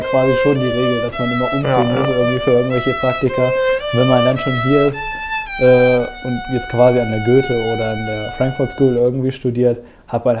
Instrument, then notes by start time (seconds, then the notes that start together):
violin
0.01 C5
0.55 D5
1.12 E5
1.63 D5
2.70 E5
3.28 C5
3.79 D5
4.36 E5
4.93 A5
5.46 G5
5.99 F#5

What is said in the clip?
quasi schon die Regel, dass man immer umziehen Ja, muss ja. irgendwie für irgendwelche Praktika. Und wenn man dann schon hier ist und jetzt quasi an der Goethe oder an der Frankfurt School irgendwie studiert, hat man